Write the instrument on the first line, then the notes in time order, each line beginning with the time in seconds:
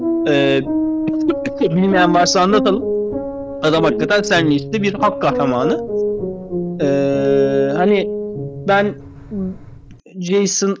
tuba
0.00 E4
0.65 D#4
1.26 C#4
1.90 D#4
2.15 C#4
2.50 C4
2.80 G#3
3.11 C#4
3.75 G#3
4.35 C#3
4.97 C#4
5.28 B3
5.59 A#3
5.87 G#3
6.20 F#3
6.50 F3
6.80 F#3
7.12 G#3
8.34 C#3